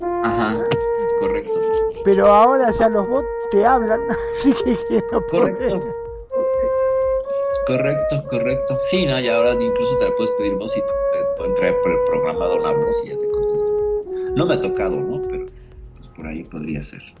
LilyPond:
\new Staff \with { instrumentName = "horn" } { \time 4/4 \tempo 4 = 124 f'4 ais'2 a'4 | ais'1~ | ais'1~ | ais'4 c''2 cis''4 |
dis''4 cis''2 b'4~ | b'2 cis''4. b'8~ | b'4. ais'4. gis'4~ | gis'4 fis'2. | }